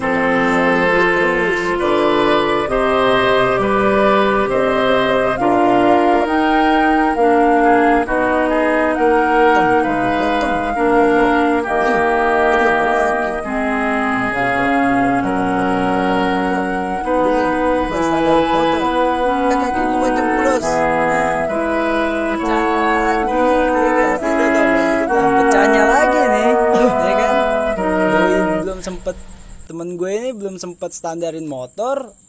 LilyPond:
<<
  \new Staff \with { instrumentName = "flute" } { \time 4/4 \tempo 4 = 67 c''2 d''4 dis''4 | d''4 dis''4 f''4 g''4 | f''4 dis''4 fis''4 f''4~ | f''4 dis''2. |
f''4 fis''2. | gis''4 fis''2 e''4~ | e''4 fis''2 e''4 | fis''8 e''8 dis''4 e''4 dis''4 | }
  \new Staff \with { instrumentName = "oboe" } { \time 4/4 a'2 b'4 c''4 | b'4 c''4 ais'2~ | ais'8 gis'8 fis'8 gis'8 ais'4 b'4 | ais'4 g'2 gis'4~ |
gis'4 ais'2 b'4~ | b'2~ b'8 a'8 gis'4 | b'4 cis''4 b'8 a'8 gis'4 | fis'2 b'4 ais'4 | }
  \new Staff \with { instrumentName = "clarinet" } { \time 4/4 c'4 f'2 g'4~ | g'2 f'4 dis'4 | d'4 dis'2. | d'4 ais2 c'4 |
cis'2. dis'4 | e'4. cis'8 dis'4 b4 | e'2 dis'4 e'4 | cis'4 b2 dis'4 | }
  \new Staff \with { instrumentName = "bassoon" } { \time 4/4 f2 d4 c4 | g4 c'4 d'4 dis'4 | ais4 b4 ais4 gis4 | ais4 dis2 gis4 |
cis4 fis2 b4 | e4 b4 b,4 e4 | gis4 a4 b4 cis'4 | ais4 b8 ais8 gis4 fis4 | }
>>